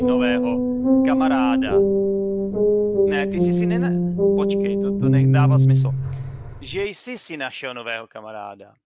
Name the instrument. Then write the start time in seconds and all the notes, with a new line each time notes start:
tuba
0.00 B3
0.83 C4
1.69 G3
2.53 G#3
2.94 G3
3.36 F3
4.17 G3
5.00 C3